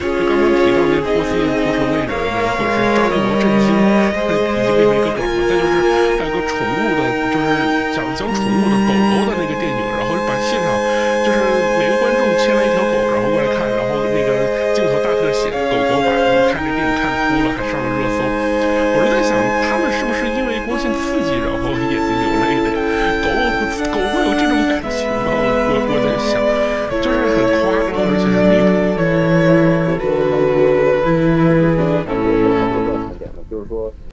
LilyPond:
<<
  \new Staff \with { instrumentName = "violin" } { \time 4/4 \tempo 4 = 58 cis''4 dis''4 f''4 dis''4~ | dis''4 gis''4 g''2 | ais''4 gis''2.~ | gis''4 dis''2 f''4 |
g''4 gis''2.~ | gis''4 a''4 g''4 fis''4 | e''4 d''4 cis''4 d''4 | cis''4 b'2 a'4 | }
  \new Staff \with { instrumentName = "violin" } { \time 4/4 gis'2 cis''2 | c''4 ais'2.~ | ais'4 c''2.~ | c''2. cis''8 c''8 |
ais'4 c''2. | cis''4 a'2. | b'2 a'2~ | a'2~ a'8 gis'8 e'4 | }
  \new Staff \with { instrumentName = "viola" } { \time 4/4 f'4 dis'4 ais'2 | gis'4 f'4 dis'2~ | dis'1~ | dis'4 gis'2. |
dis'1 | e'2. d'4 | b2 e'4 d'4 | e'4 fis'4 e'8. d'16 cis'4 | }
  \new Staff \with { instrumentName = "cello" } { \time 4/4 cis'4 c'4 ais8 gis8 g4 | gis4 ais4 dis'2 | g4 gis2.~ | gis2. cis'4 |
dis'4 gis2. | cis'2. d'4 | gis2 a4 fis4 | e4 d4 e4 a,4 | }
>>